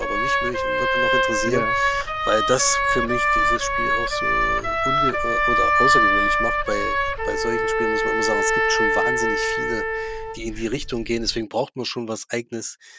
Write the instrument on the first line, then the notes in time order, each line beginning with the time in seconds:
oboe
0.00 C#5
0.53 C5
1.51 C#5
2.06 D#5
2.57 C#5
3.08 D5
3.59 C#5
4.10 D5
4.63 E5
5.12 D5
6.65 C#5
7.18 A4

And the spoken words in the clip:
Aber mich mö- würde noch interessieren, Ja, weil das für mich dieses Spiel auch so unge äh, oder außergewöhnlich macht. Bei, bei solchen Spielen muss man immer sagen, es gibt schon wahnsinnig viele, die in die Richtung gehen. Deswegen braucht man schon was Eigenes.